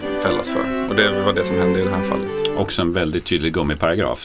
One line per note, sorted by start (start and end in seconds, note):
0.00 0.45 B3
0.00 0.43 D4
0.00 0.24 G4
0.00 0.45 D5
0.24 0.45 F4
0.43 0.88 C4
0.43 0.91 C4
0.43 0.68 E4
0.43 0.89 E5
0.69 0.90 F#4
0.89 1.34 B3
0.89 1.35 B3
0.89 1.33 G4
0.89 1.34 D5
1.33 1.80 F#3
1.33 1.79 A3
1.33 1.78 A4
1.33 1.79 C5
1.79 2.25 G3
1.79 2.02 B3
1.79 2.71 G4
1.79 2.24 B4
2.02 2.24 C4
2.25 2.70 D3
2.25 2.71 D4
2.25 2.71 A4